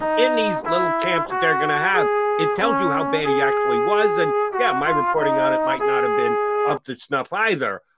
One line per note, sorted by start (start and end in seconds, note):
0.00 0.63 D#4
0.65 1.29 E4
1.29 1.93 F#4
1.93 2.58 G#4
2.60 3.24 C#4
3.24 4.52 G#4
4.52 4.84 F#4
4.85 5.17 F4
5.17 5.79 D#4
5.79 6.76 G#4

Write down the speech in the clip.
in these little camps that they're going to have. It tells you how bad he actually was. And yeah, my reporting on it might not have been up to snuff either.